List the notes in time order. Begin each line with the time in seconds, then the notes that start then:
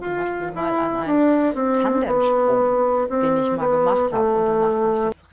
0.00 F4
0.55 E4
1.05 D4
1.54 C4
2.06 B3
3.09 C4
3.59 B3
4.10 A3